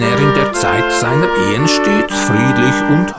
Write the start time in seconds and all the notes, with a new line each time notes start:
0.00 G3 G4 A#4 D5
0.50 A3 F4 C5 F5
1.03 A#3 A#4 D5
1.54 D4 F#4 A4
2.08 G3 D4 G4 A#4